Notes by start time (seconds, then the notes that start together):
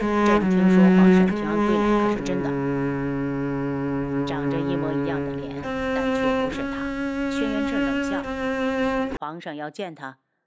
0.00 G#3
0.41 F#3
1.29 G#3
2.19 C#3
5.63 C4
6.53 C#4
8.24 C4